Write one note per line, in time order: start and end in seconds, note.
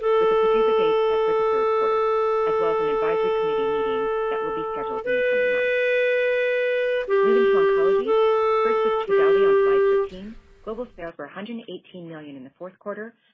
0.00 5.04 A4
5.04 7.06 B4
7.07 8.04 G4
8.04 9.05 A4
9.07 10.08 G4